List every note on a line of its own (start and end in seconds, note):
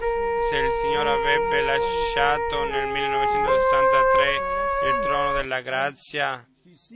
0.00 2.70 A#4
2.70 3.46 G#4
3.46 4.24 C5
4.25 5.42 C#5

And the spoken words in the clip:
se il Signore avrebbe lasciato nel 1963 il trono della grazia